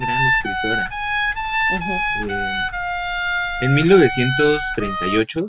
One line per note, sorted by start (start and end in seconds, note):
0.00 0.44 A5
0.44 0.89 F#5
0.90 1.35 G#5
1.35 1.80 A5
1.80 2.25 G#5
2.28 2.72 F#5
2.72 3.85 F5
3.87 4.78 F#5
4.79 5.21 D#5